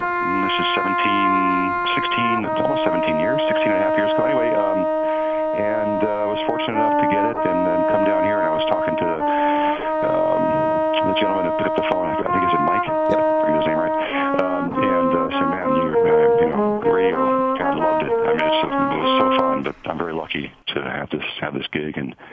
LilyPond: \new Staff \with { instrumentName = "trombone" } { \time 4/4 \tempo 4 = 98 f'1 | dis'1~ | dis'2. d'4 | dis'2. d'4 |
dis'1 | f'4 dis'2 cis'4 | c'4 cis'8 c'8 ais4 gis8 ais8 | c'8. cis'16 dis'8 ais8 dis'8 cis'8 c'4 | }